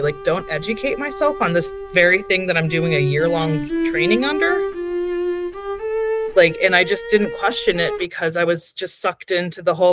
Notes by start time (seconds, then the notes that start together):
0.01 G4
2.66 F#4
3.17 D4
3.69 E4
3.94 F4
4.20 G4
4.73 F4
5.53 G4
5.79 A4
6.33 A#4
7.74 G#4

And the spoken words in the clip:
Like, don't educate myself on this very thing that I'm doing a year long training under. Like, and I just didn't question it because I was just sucked into the whole